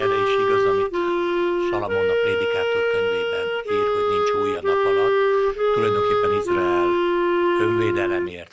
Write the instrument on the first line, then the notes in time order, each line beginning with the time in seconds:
clarinet
0.00 G4
0.90 F4
1.87 A#4
3.65 G#4
4.62 G4
5.55 G#4
6.44 F4